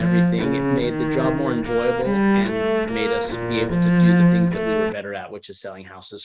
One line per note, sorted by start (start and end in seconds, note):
0.00 0.38 F3
0.42 0.81 C#3
0.81 1.64 D#3
1.64 2.05 A#3
2.05 2.46 G3
2.47 2.88 A3
2.88 3.29 A#3
3.31 3.69 A#2
3.69 4.51 F3
4.53 4.92 A3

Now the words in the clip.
everything, it made the job more enjoyable and made us be able to do the things that we were better at, which is selling houses.